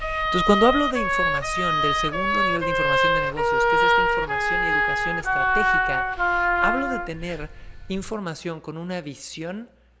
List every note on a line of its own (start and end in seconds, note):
0.00 0.94 D#5
0.94 1.41 C#5
1.41 2.11 D#5
2.11 2.59 C#5
2.60 3.32 C5
3.36 4.27 A#4
4.27 5.23 G#4
5.24 6.16 F#4
6.16 7.12 F4